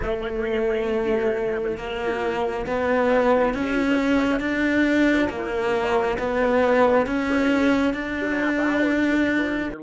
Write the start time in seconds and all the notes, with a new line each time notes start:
0.02 A3
1.77 A#3
2.66 B3
3.53 C#4
4.40 D4
5.29 A#3
6.18 B3
7.06 C#4
7.93 D4